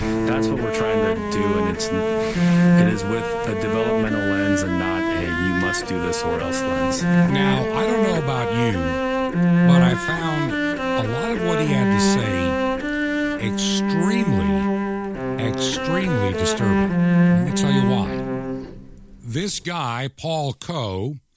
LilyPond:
\new Staff \with { instrumentName = "cello" } { \time 4/4 \tempo 4 = 103 a,4 a4 gis4 a4 | f4 ais4 a4 d'4 | e'4 f'4 ais4 c'4 | f8 g8 a4 ais4 c'4 |
f4 f'8 e'8 d'8 c'8 ais8 a8 | g4 c'4 d'4 g4~ | g2 c4 c'8 b8 | a8 g8 f4 g4 c4 | }